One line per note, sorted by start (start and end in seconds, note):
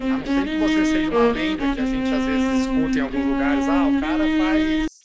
0.00 0.22 C4
0.25 0.45 C#4
0.45 1.11 D#4
1.11 1.34 A#3
1.35 1.57 D#4
1.59 1.76 C#4
1.76 3.09 C4
3.13 4.02 C#4
4.02 4.88 D#4